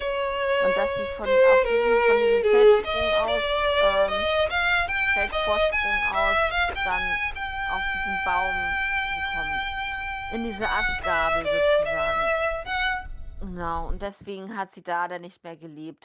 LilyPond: \new Staff \with { instrumentName = "violin" } { \time 4/4 \tempo 4 = 147 cis''2. c''4 | ais'2 gis'4 dis''4 | d''2 dis''4 f''4 | g''4 dis''4 gis''4 e''4 |
f''8 g''8 gis''4 g''2~ | g''1~ | g''2 fis''4 e''4 | d''4 e''2 fis''4 | }